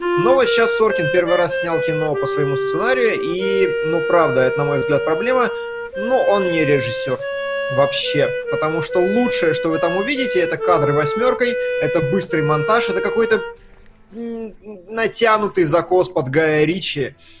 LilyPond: \new Staff \with { instrumentName = "clarinet" } { \time 4/4 \tempo 4 = 142 f'4 ais'4 c''4 d''8 c''8 | b'4 g'2. | ais'1~ | ais'2 c''2~ |
c''4 cis''2 b'4 | ais'4 b'2 cis''4 | b'4 a'2 b'4~ | b'4 ais'2. | }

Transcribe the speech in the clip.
Но вот сейчас Соркин первый раз снял кино по своему сценарию, и, ну, правда, это, на мой взгляд, проблема, но он не режиссер вообще. Потому что лучшее, что вы там увидите, это кадры восьмеркой, это быстрый монтаж, это какой-то натянутый закос под Гая Ричи.